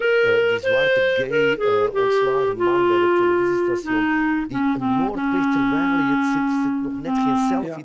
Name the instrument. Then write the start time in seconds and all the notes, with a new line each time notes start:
clarinet
0.00 A#4
0.62 C5
1.29 A#4
1.57 G#4
1.92 G4
2.56 F4
3.82 D#4
4.51 C#4
4.77 C4
5.14 C#4
7.03 C4